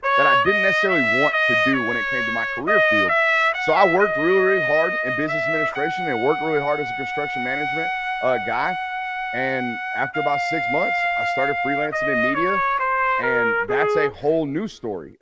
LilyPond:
\new Staff \with { instrumentName = "trumpet" } { \time 4/4 \tempo 4 = 136 cis''4 dis''4 e''4 dis''4 | cis''2 dis''4 e''4 | fis''8 e''8 dis''2. | e''4 fis''2.~ |
fis''1~ | fis''2. f''4~ | f''2. dis''4 | cis''4 c''4 ais'4 gis'4 | }